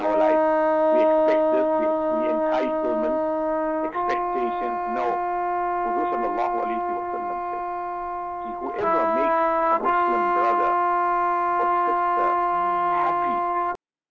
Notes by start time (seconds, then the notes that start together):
0.00 D#4
3.93 F4
8.82 E4
9.84 F4